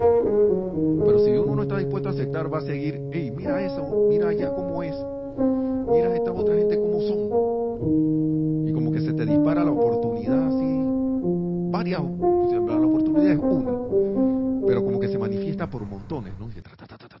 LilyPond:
\new Staff \with { instrumentName = "tuba" } { \time 4/4 \tempo 4 = 123 ais8 gis8 fis8 dis8 gis4 cis4~ | cis2. cis'4 | gis4 cis'2 c'4 | ais4 gis2 ais4 |
dis2. d'4 | ais4 c'2 f4~ | f4 f'4 dis'4 d'8 c'8 | b8 g8 c'4 g2 | }